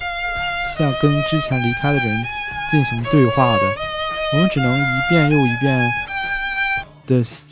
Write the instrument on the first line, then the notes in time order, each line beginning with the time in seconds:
violin
0.00 F5
0.75 D#5
1.51 G5
2.23 G#5
3.03 C#5
3.76 D#5
4.56 F5
5.30 G#5
6.07 G5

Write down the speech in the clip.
像跟之前离开的人进行对话的。我们只能一遍又一遍的